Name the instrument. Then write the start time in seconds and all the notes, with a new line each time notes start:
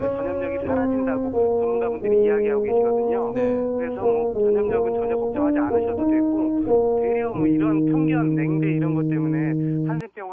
tuba
0.00 C#4
0.67 C4
1.33 A#3
2.02 G#3
2.67 A#3
3.33 B3
4.02 A#3
4.33 G#3
4.68 A#3
5.34 D4
5.70 A#3
5.97 D#4
6.67 A#3
7.34 D#3